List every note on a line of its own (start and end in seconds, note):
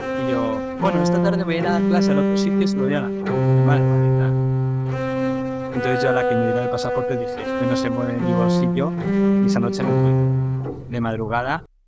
0.00 0.80 C4
0.80 1.62 F3
1.64 3.28 G3
3.29 4.92 C3
4.92 5.74 C4
5.75 7.39 B3
7.40 8.20 C4
8.20 9.02 F3
9.03 9.84 G3
9.84 10.66 C3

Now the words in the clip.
Y yo, bueno, esta tarde voy a ir a dar clase al otro sitio y se lo doy a la jefa. Y dicen, vale, vale, tal. Entonces yo a la que me dieron el pasaporte dije, este no se mueve en mi bolsillo. Y esa noche me fui. De madrugada,